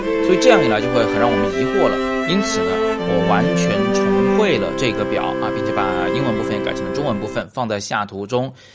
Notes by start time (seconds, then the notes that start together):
0.00 A3 E4 A4 C5
0.75 B3 D4 G4 D5
1.50 C4 E5
2.25 A3 A4
2.98 F3 D5
3.71 G3 B3 G4
4.11 C5
4.46 C3 G3 E4